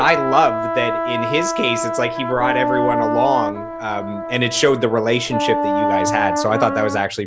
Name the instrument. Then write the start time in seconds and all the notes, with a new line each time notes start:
trombone
0.00 E4
2.39 D4
3.53 E4
5.30 D4
6.48 C#4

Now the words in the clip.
I love that in his case, it's like he brought everyone along um, and it showed the relationship that you guys had. So I thought that was actually